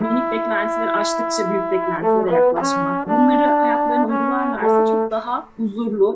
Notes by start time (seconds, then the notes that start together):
0.00 E4
2.01 A3
2.29 B3
2.60 C#4
3.07 D4
4.08 C#4
4.60 A3